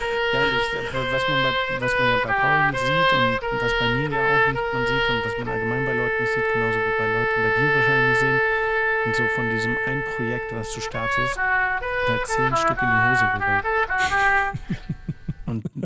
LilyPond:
\new Staff \with { instrumentName = "oboe" } { \time 4/4 \tempo 4 = 132 ais'2 c''2 | b'4 g'4 c''4. ais'8~ | ais'4 a'4 ais'2 | a'1~ |
a'1~ | a'1 | cis''4 fis'4 b'4 a'8 e'8 | fis'4. g'8 a'8 fis'8 g'4 | }